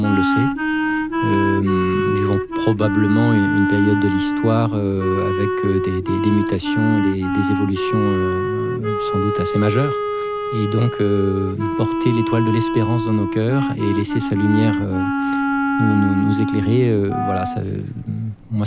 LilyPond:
\new Staff \with { instrumentName = "clarinet" } { \time 4/4 \tempo 4 = 109 cis'4 dis'4 e'4 fis'4~ | fis'8 e'8 d'2.~ | d'4 fis'2 e'4 | d'4 cis'4 fis'2 |
gis'1~ | gis'4 e'2.~ | e'8 cis'8 e'8 d'16 cis'16 d'4 cis'4~ | cis'2. b4 | }